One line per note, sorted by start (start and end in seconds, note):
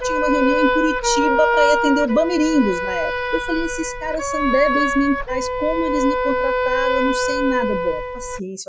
0.00 1.02 B4
1.02 2.07 A#4
2.08 4.17 B4
4.17 5.22 C#5
5.26 8.40 B4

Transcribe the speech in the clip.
tinha uma reunião em Curitiba para ir atender o Bamirindos na época. Eu falei, esses caras são débeis mentais, como eles me contrataram? Eu não sei nada. Bom, paciência,